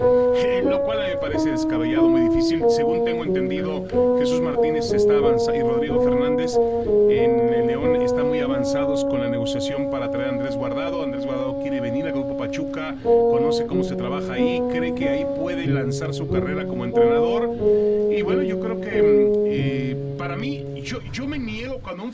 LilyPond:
\new Staff \with { instrumentName = "tuba" } { \time 4/4 \tempo 4 = 92 b4 cis'4 dis'4 e'4 | ais4 fis4 b4 ais8 gis8 | ais4 b4 ais8 gis8 ais4 | b4 cis'2.~ |
cis'1 | ais4 fis4 b4 cis'4 | cis4 fis4 ais4 gis4 | fis4 gis4 cis2 | }